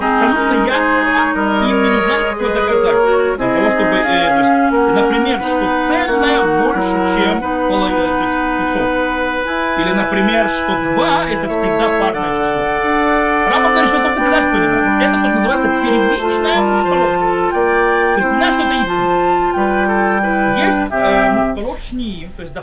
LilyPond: <<
  \new Staff \with { instrumentName = "flute" } { \time 4/4 \tempo 4 = 89 gis'8 ais'8 c''8 cis''8 dis''2 | cis''4 dis''4 f''4 fis''4~ | fis''1~ | fis''2 gis''2~ |
gis''4 e''4 fis''2~ | fis''4 g''2. | a''2 g''2 | a''4 g''2 e''4 | }
  \new Staff \with { instrumentName = "oboe" } { \time 4/4 dis'4 gis'4 ais'8 cis''4 b'8 | ais'4 gis'2 ais'4 | b'4 fis'4 ais'4 b'4~ | b'1~ |
b'4 cis''4 d''2~ | d''2. c''4~ | c''8 ais'8 c''8 a'8 d''4 c''4~ | c''4 b'8 a'8 b'4 g'4 | }
  \new Staff \with { instrumentName = "clarinet" } { \time 4/4 c'8 cis'8 dis'4. ais'4 gis'8~ | gis'8 fis'8 e'8 dis'8 cis'2 | dis'4 cis'8 dis'8 e'4 dis'4~ | dis'2 e'2~ |
e'2 a'2~ | a'4 d'2 e'4 | f'2. e'4 | f'2 e'8 d'8 c'4 | }
  \new Staff \with { instrumentName = "bassoon" } { \time 4/4 gis2 g4 gis4 | ais4 c'4 cis'4 ais4 | b4 ais4 fis4 b4~ | b2 e'2 |
e4 a4 d4 d'4 | c'4 b8 a8 g4 c'8 ais8 | a8 g8 f4 ais4 c'4 | f4 g2 c4 | }
>>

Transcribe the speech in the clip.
абсолютно ясны нам, и им не нужно никакое доказательство для того, чтобы, э, то есть, например, что цельное больше, чем полов... Э, то есть кусок. Или, например, что два– это всегда парное число. Рамбам говорит, что этого доказательства не надо. Это то, что называется первичное мускалот. То есть ты знаешь, что это истина. Есть э, мускалот шниим, то есть да,